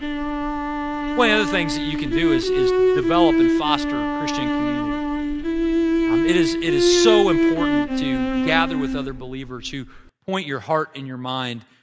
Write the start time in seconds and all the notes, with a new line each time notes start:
0.00 D4
2.11 E4
2.42 F#4
3.02 E4
3.62 D4
5.43 E4
6.66 F4
7.26 E4
7.57 D4
7.87 C4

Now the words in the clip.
One of the other things that you can do is, is develop and foster Christian community. Um, it, is, it is so important to gather with other believers who point your heart and your mind